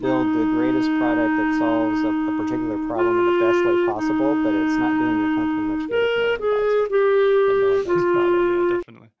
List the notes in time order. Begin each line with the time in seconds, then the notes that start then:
0.00 D#4
2.95 F4
3.94 D#4
5.88 A#4
6.38 G#4
6.89 G4
7.85 F4